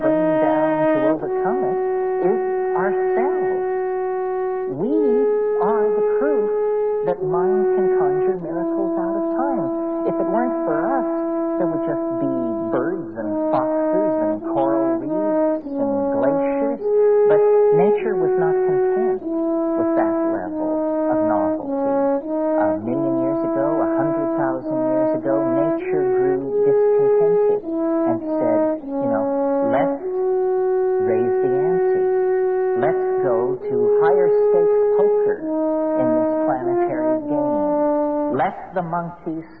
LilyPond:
\new Staff \with { instrumentName = "horn" } { \time 4/4 \tempo 4 = 50 dis'4 fis'2. | gis'2 fis'4 e'4~ | e'2. dis'4 | e'8 dis'8 cis'4 gis'4 fis'4 |
e'4 dis'4 cis'8 dis'8 e'4~ | e'8 dis'8 e'8 fis'8 gis'4 e'8 dis'8 | cis'4 fis'2. | gis'4. dis'4 f'16 dis'16 d'4 | }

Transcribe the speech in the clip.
bring down to overcome it, is ourselves. We are the proof that mind can conjure miracles out of time. If it weren't for us, there would just be birds and foxes and coral reefs and glaciers, but nature was not content with that level of novelty. A million years ago, a hundred thousand years ago, nature grew discontented and said, you know, let's raise the ante. Let's go to higher stakes poker in this planetary game. Let the monkeys